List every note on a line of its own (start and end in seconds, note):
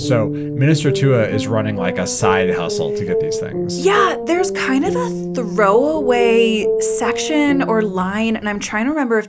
0.00 0.84 D3
0.84 1.28 G3
1.30 1.74 C4
1.74 2.18 B3
2.20 2.64 A3
2.64 3.07 G#3
3.07 3.51 A3
3.52 3.93 F3
3.93 4.36 A#3
4.36 4.80 G3
4.84 5.70 F3
5.70 5.92 A#3
5.94 6.14 G#3
6.14 6.59 G3
6.60 7.02 A3
7.02 7.46 A#3
7.47 7.92 F3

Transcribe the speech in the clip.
So Minister Tua is running like a side hustle to get these things. Yeah, there's kind of a throwaway section or line, and I'm trying to remember if